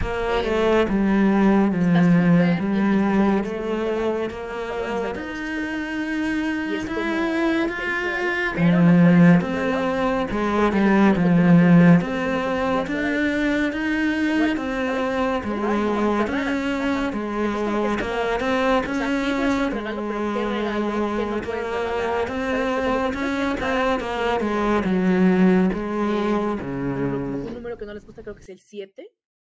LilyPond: \new Staff \with { instrumentName = "cello" } { \time 4/4 \tempo 4 = 70 ais8 a8 g4 f4 g4 | a4 ais4 dis'2 | e'4 f'4 f4 c'4 | gis8 g8 f4 c'4 d'4 |
dis'4 c'4 gis4 cis'4 | gis4 ais8 c'8 cis'4 gis4~ | gis4 ais4 c'4 cis'8 c'8 | ais8 gis8 fis4 gis4 cis4 | }